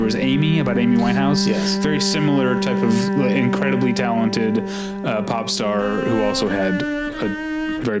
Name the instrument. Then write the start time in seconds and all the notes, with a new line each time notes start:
cello
0.00 G3
5.79 C4
6.46 D4
7.12 D#4